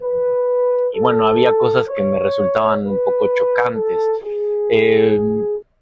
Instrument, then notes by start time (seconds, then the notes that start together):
horn
0.00 B4
0.93 A4
1.87 C#5
2.84 B4
3.74 A4
4.21 G#4